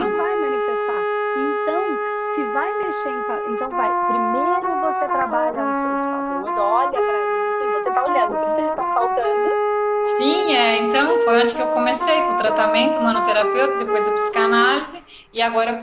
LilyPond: \new Staff \with { instrumentName = "trombone" } { \time 4/4 \tempo 4 = 130 gis'1~ | gis'1 | f'2 fis'4 f'8 dis'8 | cis'2 f'4 gis'4~ |
gis'4 fis'8 f'8 dis'4 f'8 fis'8 | gis'1 | ais'4 dis'4 f'4 dis'4~ | dis'8 f'8 g'4 gis'4 g'4 | }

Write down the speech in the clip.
não vai manifestar. Então, se vai mexer, em, então vai. Primeiro você trabalha os seus padrões, olha para isso e você está olhando. Por isso eles estão saltando. Sim, é. Então foi onde que eu comecei com o tratamento manoterapeuta, depois a psicanálise e agora